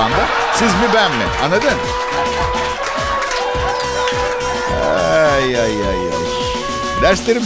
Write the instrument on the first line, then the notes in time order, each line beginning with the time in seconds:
flute
0.04 A#4
1.65 B4
2.76 C#5
3.29 B4
4.93 C#5
5.52 B4
6.60 C#5